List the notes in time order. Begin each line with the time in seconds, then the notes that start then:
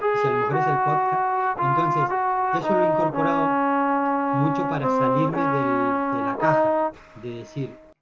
0.00 G#4
0.52 F#4
1.57 F4
2.09 F#4
2.62 D#4
3.12 C#4
4.80 C4
5.33 C#4
6.40 D#4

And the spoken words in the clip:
y si a lo mejor es el podcast, entonces eso lo he incorporado mucho para salirme de la caja, de decir,